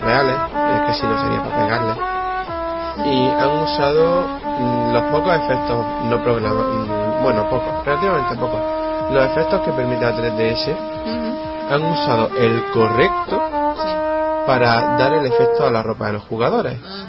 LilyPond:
\new Staff \with { instrumentName = "trombone" } { \time 4/4 \tempo 4 = 122 e'4 d'4 cis'4 d'8 e'8 | fis'4 e'4 d'2 | cis'4 d'2.~ | d'4 c'4 dis'2 |
f'4 dis'2.~ | dis'1 | d'4 g'4 f'4 dis'8 d'8 | dis'2 d'4 ais4 | }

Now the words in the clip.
reales, es que si no sería para pegarles. Y han usado mm, los pocos efectos no programados, bueno, pocos, relativamente pocos. Los efectos que permite la 3DS Ujú. han usado el correcto Sí. Para dar el efecto a la ropa de los jugadores,